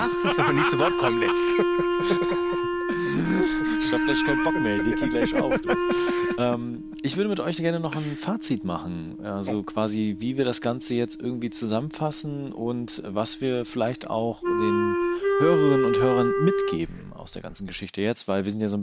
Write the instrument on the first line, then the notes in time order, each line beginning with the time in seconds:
clarinet
0.00 F4
3.21 D#4
5.63 F4
6.38 D#4
14.41 F4
15.20 G4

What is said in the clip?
hasst es, wenn man nicht zu Wort kommen lässt. Ich hab gleich keinen Bock mehr, leg hier gleich auf. Du. ähm, ich würde mit euch gerne noch ein Fazit machen. Also quasi, wie wir das Ganze jetzt irgendwie zusammenfassen und was wir vielleicht auch den Hörerinnen und Hörern mitgeben aus der ganzen Geschichte jetzt, weil wir sind ja so ein